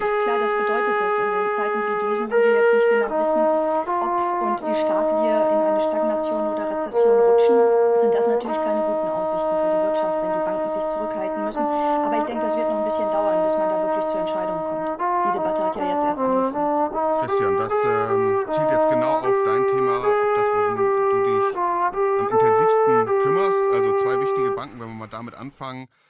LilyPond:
\new Staff \with { instrumentName = "trombone" } { \time 4/4 \tempo 4 = 78 gis'2. ais'4 | dis'4 f'4 dis'2~ | dis'4 ais2 dis'4~ | dis'2. d'4 |
dis'2.~ dis'8 f'8 | dis'8 d'8 c'8 d'8 dis'8 g'8 gis'8 g'8 | dis'4 g'4 gis'4 g'4 | f'8 g'8 a'4 g'2 | }